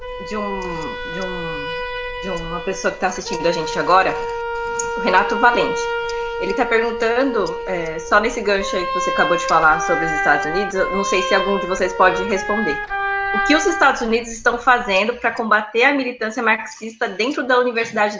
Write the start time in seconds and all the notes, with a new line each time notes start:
0.00 B4
3.24 A#4
8.59 C5
9.67 G4
10.73 C5
11.82 A#4
12.34 G#4
12.88 G4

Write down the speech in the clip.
de um, de um de uma pessoa que está assistindo a gente agora, o Renato Valente. Ele está perguntando, é, só nesse gancho aí que você acabou de falar sobre os Estados Unidos, não sei se algum de vocês pode responder o que os Estados Unidos estão fazendo para combater a militância marxista dentro da universidade